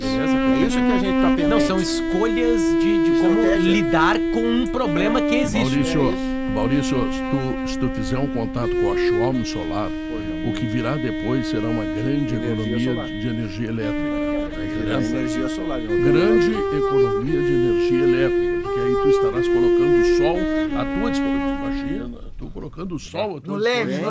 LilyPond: \new Staff \with { instrumentName = "viola" } { \time 4/4 \tempo 4 = 87 c'4 b8 c'8 d'8 e'4.~ | e'2. d'4 | c'1~ | c'8 f'4 dis'2~ dis'8~ |
dis'1 | d'4 dis'2 f'4 | g'4 f'2 g'4 | f'4. dis'8 cis'2 | }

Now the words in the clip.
Beleza, é perfeito. isso que a gente está pendente. Não, são escolhas de, de como lidar com um problema que existe. Maurício, É isso. Maurício, se tu, se tu fizer um contato com a Schwalm Solar, o que virá depois será uma grande Energia economia solar. de, de energia elétrica. Virar entendendo? energia solar. não Grande economia de energia elétrica, porque aí tu estarás colocando o sol à tua disposição. Imagina, tu colocando o sol à tua No Leme, disposição.